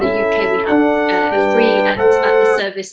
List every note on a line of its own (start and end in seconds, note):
0.00 0.67 C#4
0.00 0.67 E4
0.00 1.30 A4
0.00 0.65 E5
0.66 1.96 D4
0.66 1.30 D4
0.66 1.30 F#5
1.30 1.95 G3
1.30 1.96 B4
1.30 1.96 G5
1.96 2.59 A3
1.96 2.59 A4
1.96 2.59 C5
1.96 2.59 F#5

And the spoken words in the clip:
the UK, we have uh, free at, at the service